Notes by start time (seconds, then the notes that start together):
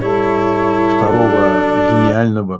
0.00 G3 E4 A4 C#5
1.08 F#3 D4 D5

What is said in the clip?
второго гениального